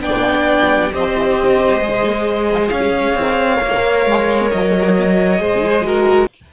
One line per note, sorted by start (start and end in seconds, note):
0.00 0.90 B3
0.00 0.90 D4
0.00 0.93 D5
0.00 0.91 G5
0.92 1.80 C4
0.92 1.81 G4
0.92 2.72 C5
0.92 2.68 D#5
1.80 2.69 G#3
1.80 3.60 G#4
2.68 3.14 C#4
2.68 5.40 C#5
2.68 4.47 F5
3.14 3.59 C4
3.60 4.05 A#3
3.60 5.38 A#4
4.06 4.50 G#3
4.50 5.39 F#3
4.50 6.27 D#5
5.38 6.27 G#3
5.38 5.83 G#4
5.38 5.85 C5
5.83 6.27 F#4
5.83 6.27 A#4